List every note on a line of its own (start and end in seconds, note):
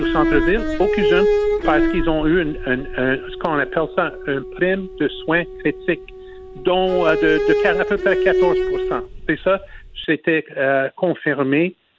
0.00 0.53 E4
0.56 0.79 D#4
0.79 1.59 G#4
1.61 2.13 E4
2.13 6.88 F#4
6.88 7.94 G#4
7.98 9.04 F#4